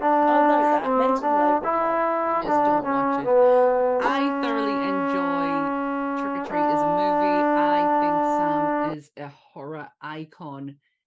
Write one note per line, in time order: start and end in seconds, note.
0.00 0.81 D4
0.82 1.21 C4
1.21 1.61 D4
1.63 2.44 E4
2.46 2.82 D4
2.82 3.23 C#4
3.23 4.04 B3
4.06 6.49 C#4
6.49 8.93 D4